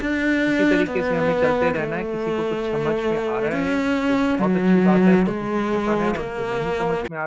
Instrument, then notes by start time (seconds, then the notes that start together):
cello
0.00 D4
0.86 B3
1.76 A3
3.52 C#4
4.38 F#3
5.26 G#3
6.16 A#3